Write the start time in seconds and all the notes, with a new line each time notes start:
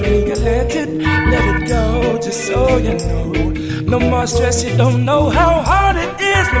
0.00 G#3
0.42 A#3
0.84 D#3
2.06 A#3
2.45 G3
2.65 D#3
2.85 A#3
3.25 D#3
4.30 A#3
4.69 A#2
5.11 D#3